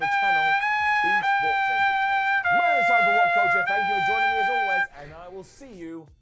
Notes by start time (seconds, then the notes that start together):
0.00 G5
0.60 G#5
1.22 G5
2.44 F5
3.66 G5